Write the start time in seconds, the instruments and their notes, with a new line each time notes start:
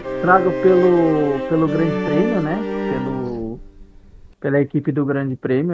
0.00 cello C3, viola D#4, violin G4 C5
0.86 cello C4
1.63 cello F#3, viola D4, violin A4 D5
2.48 cello G3, violin G4 A#4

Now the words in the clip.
traga pelo, pelo Grande Prêmio, né? Pelo, pela equipe do Grande Prêmio.